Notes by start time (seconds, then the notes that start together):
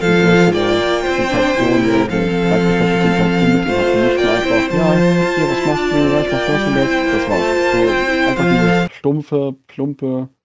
0.00 F3 F4 A4 F5
0.52 A#3 D5 G5
1.01 C5
1.08 C4
1.29 D4
1.54 C3 E4
1.83 A#4
2.09 F3 C4 A4 F5
3.65 A3 F4 C5
4.15 A#3 D5 G5
4.43 C4 E4 C5
4.70 F3 F4 A5
5.23 F4
5.48 E4
5.71 D4 D5
5.99 C4
6.28 A#3 G5
6.51 G3
6.74 E4 C5
6.81 C4
7.06 A#3
7.30 A3 F4 A5
7.56 A#3
7.85 C4 G5
8.07 E4
8.36 F3 F4 F5
8.58 A4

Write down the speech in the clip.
Eine größere Interaktion, eine breit gefächerte Interaktion mit ihnen hat und nicht nur einfach, ja, hier, was machst du? Ja, ich mach das und das. Das war's. So einfach dieses stumpfe, plumpe.